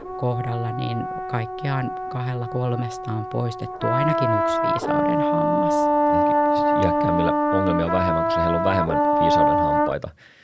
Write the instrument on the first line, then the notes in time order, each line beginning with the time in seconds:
trombone
0.00 F#4
3.80 E4
4.84 D4
7.86 E4
8.88 D4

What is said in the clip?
kohdalla, niin kaikkiaan kahdella kolmesta on poistettu ainakin yksi viisauden hammas. Tietenkin iäkkäämmillä ongelmia on vähemmän, koska heillä on vähemmän viisauden hampaita